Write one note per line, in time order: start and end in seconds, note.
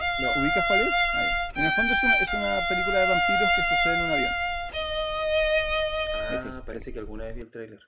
0.00 1.50 F5
1.55 2.27 G5
2.27 4.71 F5
4.73 6.42 D#5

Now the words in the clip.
no, ¿Ubicas cuál es? Ah, ya. En el fondo es una, es una película de vampiros que sucede en un avión. ah, Eso es, parece que alguna vez vi el tráiler.